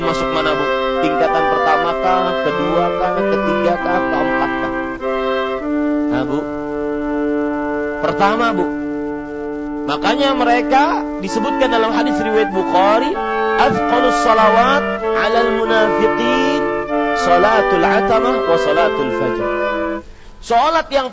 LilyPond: <<
  \new Staff \with { instrumentName = "flute" } { \time 4/4 \tempo 4 = 96 e''4. f''8 g''8 f''8 e''4 | d''2 c''2 | e''4 fis''2.~ | fis''1~ |
fis''2 a''4 fis''8 g''8 | a''4 g''4 f''4 e''4~ | e''4 d''2 f''4 | g''4 e''4 c''4 d''4 | }
  \new Staff \with { instrumentName = "oboe" } { \time 4/4 c''2 d''4 c''4~ | c''4 b'4 g'2 | c''4 a'2.~ | a'1~ |
a'1~ | a'4 cis''4 d''2 | cis''4 a'2 d''4~ | d''4 c''2 b'4 | }
  \new Staff \with { instrumentName = "clarinet" } { \time 4/4 g'1 | a'4 g'8 f'8 e'2 | g'4 d'2.~ | d'1~ |
d'2 e'4 d'4 | e'4 a'2 ais'4 | a'8 g'8 f'2 a'4 | g'2~ g'8 f'4 e'8 | }
  \new Staff \with { instrumentName = "bassoon" } { \time 4/4 c4 c'4 b4 c'4 | f4 g4 c2 | c'4 d'4 d2~ | d1 |
d'2 cis'4 d'4 | cis'4 a4 d'4 g4 | a4 d2 d'8 c'8 | b8 g8 c'8 b8 a4 gis4 | }
>>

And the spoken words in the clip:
masuk mana bu? Tingkatan pertama kah, kedua kah, ketiga kah, keempat kah? Ha, Bu? Pertama, Bu. Makanya mereka disebutkan dalam hadis riwayat Bukhari, "Athqalus salawat 'alal munafiqin salatul atamah wa salatul fajr." Salat yang